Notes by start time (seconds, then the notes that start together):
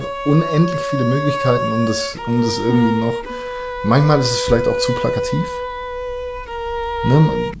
0.00 C#5
2.16 A#4
3.25 B4
6.46 A#4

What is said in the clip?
unendlich viele Möglichkeiten, um das, um das irgendwie mhm. noch, manchmal ist es vielleicht auch zu plakativ. Ne?